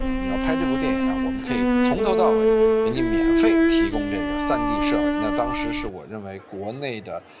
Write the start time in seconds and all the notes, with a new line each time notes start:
0.00 C4
1.47 B3
1.96 A3
2.96 E4
3.91 D4